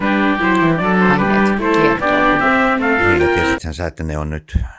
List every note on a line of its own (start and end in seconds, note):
0.00 0.39 G3
0.00 0.38 D4
0.00 0.82 G4
0.00 0.40 B4
0.38 0.61 F#3
0.38 0.76 E4
0.38 0.77 C5
0.61 0.80 E3
0.76 1.19 F#3
0.76 1.56 D4
0.76 0.97 D5
0.83 1.19 A4
1.00 1.17 C5
1.17 1.58 G3
1.17 1.59 G4
1.17 1.57 B4
1.58 1.98 A3
1.58 1.98 E4
1.58 2.00 A4
1.58 2.00 C5
1.99 2.39 B3
1.99 2.40 D4
1.99 2.80 G4
1.99 2.40 D5
2.39 2.78 C4
2.39 2.98 C4
2.39 2.80 E5
2.78 2.98 A3
2.78 3.19 A4
2.78 3.18 F5
2.98 3.17 D4
2.98 3.38 F4
3.17 3.37 A#3
3.17 3.58 A#4
3.17 3.58 G5
3.40 3.58 C4
3.40 3.58 E4